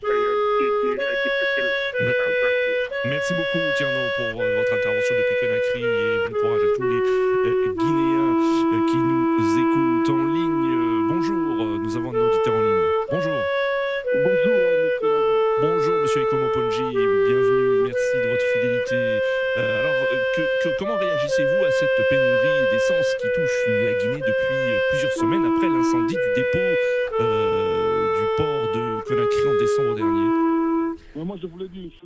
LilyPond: \new Staff \with { instrumentName = "clarinet" } { \time 4/4 \tempo 4 = 62 gis'4 cis''4 b'4 cis''4~ | cis''8 b'4. ais'8 gis'8 fis'4 | e'1~ | e'8 a'4 cis''4 b'4 a'8~ |
a'4. g'4 b'4 c''8~ | c''4. d''8 c''2 | b'4 c''4 e'4 b'4 | a'2 gis'4 e'4 | }